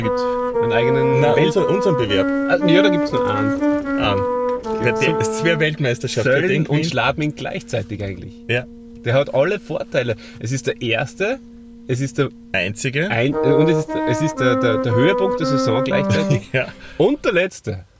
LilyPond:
\new Staff \with { instrumentName = "bassoon" } { \time 4/4 \tempo 4 = 117 b4 ais2 b4 | cis'4 d'4 b8 cis'8 d'8 cis'8 | b4 a2 ais4~ | ais1~ |
ais1~ | ais1~ | ais2 dis4 dis'4 | c'4 b4 c'4 g4 | }